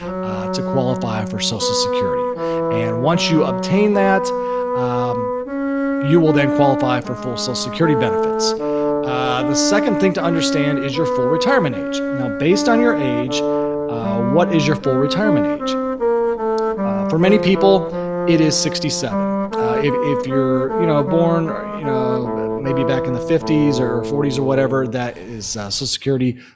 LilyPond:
\new Staff \with { instrumentName = "bassoon" } { \time 4/4 \tempo 4 = 77 fis2 b4 e4 | fis4 b2 cis'4 | d'4 gis4 a4 d4 | d'4 cis'4 b4 cis'4 |
d'4 d4 g4 c'8 d'8 | c'8 ais8 a8 g8 f8 e8 f4~ | f8 g8 a8 b8 c'8 a8 fis8 gis8 | a8 a,8 e4 a,2 | }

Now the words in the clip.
uh, to qualify for Social Security. And once you obtain that, um, you will then qualify for full Social Security benefits. Uh, the second thing to understand is your full retirement age. Now, based on your age, uh, what is your full retirement age? Uh, for many people, it is 67. Uh, if, if you're, you know, born, you know, maybe back in the 50s or 40s or whatever, that is uh, Social Security